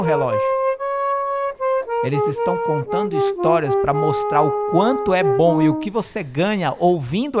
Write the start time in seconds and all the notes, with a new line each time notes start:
0.00 A#4
0.28 C5
0.76 C#5
1.58 C5
1.86 A#4
2.08 G#4
2.33 A#4
2.85 G#4
3.08 G4
3.33 F4
3.62 G4
3.88 G#4
5.16 G4
5.41 D#4